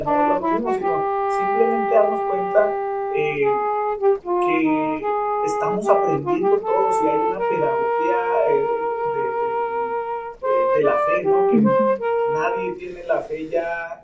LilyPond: \new Staff \with { instrumentName = "saxophone" } { \time 4/4 \tempo 4 = 150 d'4 e'8 fis'8 g'2~ | g'1~ | g'8 gis'4. g'8 f'4 dis'8~ | dis'8 gis'2 g'4 f'8 |
g'8 a'2 ais'4.~ | ais'1~ | ais'2 c''4 d''4 | g'4 c''4 ais'2 | }